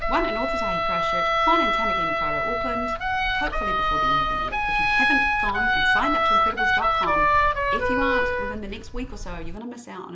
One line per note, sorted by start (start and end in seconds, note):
0.00 2.99 E5
2.99 3.50 F#5
3.51 4.51 D#5
4.51 5.52 G#5
5.53 6.02 F#5
6.02 6.52 E5
6.56 6.81 F#5
6.81 7.06 E5
7.06 7.55 D5
7.55 7.79 C#5
7.79 8.55 B4